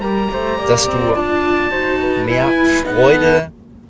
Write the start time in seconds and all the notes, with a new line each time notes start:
0.00 G3 G4 A#4 A#5
0.32 A3 C5
0.57 A#3 D5
0.86 C4
1.15 D4 F4 A5
1.69 D#4 F#4 C5
1.99 B4
2.27 E4 G#5
2.83 B3 D#4 F#5
3.12 A4